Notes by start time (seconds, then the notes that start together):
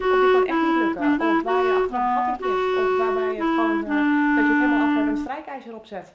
0.00 F#4
0.47 E4
0.98 D4
1.18 E4
1.44 F#4
1.89 B3
2.39 F#4
3.36 E4
3.86 D4